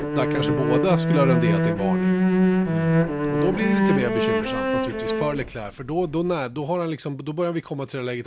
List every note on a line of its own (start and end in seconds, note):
0.00 0.87 D3
0.87 1.77 E3
1.77 2.65 F#3
2.65 3.07 E3
3.07 3.52 D3
3.60 4.01 G3
4.01 4.44 A3
4.44 4.88 C4
4.91 5.36 A3